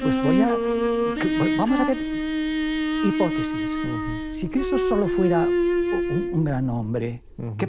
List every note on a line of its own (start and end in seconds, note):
0.00 0.47 C4
0.47 1.16 A#3
1.16 1.64 D#4
1.68 1.92 D4
1.92 4.56 D#4
4.56 5.04 F#4
5.04 6.48 F4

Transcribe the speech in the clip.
pues voy a, vamos a ver hipótesis. Si Cristo solo fuera un, gran hombre, ¿qué